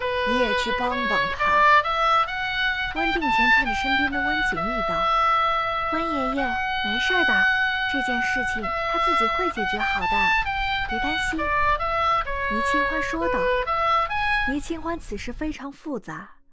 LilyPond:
\new Staff \with { instrumentName = "oboe" } { \time 4/4 \tempo 4 = 132 b'2 cis''4 d''4 | e''4 fis''4. g''8 a''4 | g''4 fis''4 e''2~ | e''2 fis''2~ |
fis''2. e''4~ | e''4 fis''8 g''8 a''4 g''4 | fis''4 d''4 e''4 cis''4~ | cis''4 b'4 e''4 gis''4 | }